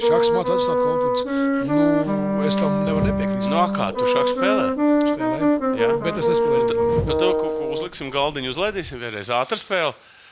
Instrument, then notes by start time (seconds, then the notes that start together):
bassoon
0.00 A#3
0.42 B3
1.24 C#4
1.67 D4
2.05 G3
3.93 B3
4.34 C4
4.76 D4
5.18 D#4
5.39 D4
5.59 C4
5.76 A#3
5.99 G#3
6.19 A#3
7.05 D#3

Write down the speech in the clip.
Šāds mācās atrisināt konfliktus. Nu, es tam nevaru nepiekrist. No kā tu šāk spēlē? Spēlē. Jā. Bet es nespēlēju Nu, labi. Nu, tu kaut ko uzliksim galdiņu, uzlaidīsim vienreiz ātrā spēlē.